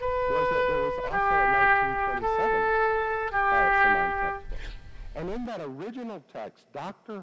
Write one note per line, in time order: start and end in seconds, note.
0.00 1.11 B4
1.11 2.21 G4
2.21 3.31 A4
3.31 4.42 G4